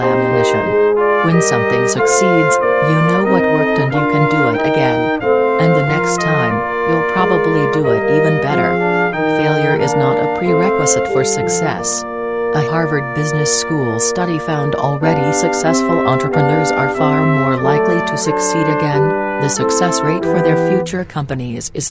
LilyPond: <<
  \new Staff \with { instrumentName = "trumpet" } { \time 4/4 \tempo 4 = 92 c''4. d''8 dis''4 f''4 | d''4 dis''4 f''4 g''4 | f''4. dis''8 d''2 | dis''4 f''4 g''4 f''4~ |
f''2 d''2~ | d''2. f''4 | e''4 f''4 e''4 d''4 | c''4 b'4 a'4 g'4 | }
  \new Staff \with { instrumentName = "horn" } { \time 4/4 g'4 gis'4 ais'4 c''4~ | c''8 ais'4 a'8 ais'2 | c''4 ais'8 a'8 ais'2~ | ais'4 gis'4 ais'2 |
c''4 a'4 ais'2~ | ais'2. g'4~ | g'2. a'4~ | a'4 g'4 e'2 | }
  \new Staff \with { instrumentName = "trombone" } { \time 4/4 dis'4. f'8 g'4 f'4~ | f'4 dis'4 f'4 dis'4 | c'4 f'2. | ais4 c'8 d'8 dis'4 d'4 |
c'4 f'2.~ | f'2. d'4 | c'4 d'4 c'4 a4 | d'2 c'4 b4 | }
  \new Staff \with { instrumentName = "tuba" } { \time 4/4 c'8 ais8 gis4 g4 a4 | ais4 c'4 d'4 dis'4 | a4 f4 ais4 gis4 | g4 f4 dis4 ais4 |
a4 g8 f8 ais2~ | ais2. b4 | c'4 b4 c'4 fis4~ | fis4 g4 a4 e4 | }
>>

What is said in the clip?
ammunition. When something succeeds, you know what worked and you can do it again. And the next time, you'll probably do it even better. Failure is not a prerequisite for success. A Harvard Business School study found already successful entrepreneurs are far more likely to succeed again, the success rate for their future companies is